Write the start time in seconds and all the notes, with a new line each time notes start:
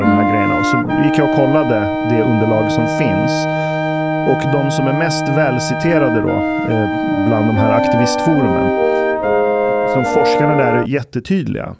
0.00 D4 F4 A#4 F5
0.86 D#4 G5
2.52 D#3
5.87 D#4
6.26 F5
6.69 G5
7.09 D4
7.54 C4 D4 D5
7.95 B3
8.33 C4 D#4 G4
8.77 A#3
9.19 G#3 C5 F5
10.01 A#3 D4 A#4
10.44 G#4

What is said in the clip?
de här grejerna. Och så gick jag och kollade det underlag som finns. Och de som är mest välciterade då, eh, bland de här aktivistforumen, som forskarna där är jättetydliga